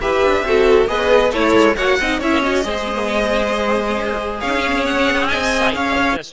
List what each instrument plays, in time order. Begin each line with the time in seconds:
0.00 cello E4, viola G4, violin B4 E5
0.23 cello D4
0.42 cello C4, viola F#4, violin A4
0.87 cello B3, viola G#4, violin B4 D#5
1.31 cello A3, violin E4 C#5, viola A4
1.54 cello G#3
1.76 cello A#3, viola F#4, violin C#5 F#5
2.00 cello C4, viola D#4, violin D#5
2.19 cello C#4, viola E4, violin C#5 E5
2.42 viola F#4, violin D#5
2.64 cello G#3, viola G#4, violin C5
4.40 cello C#4, violin C#5 F5
4.85 violin F#5
5.27 cello C4, violin D#5 G#5
5.74 cello C#4, violin C#5 F5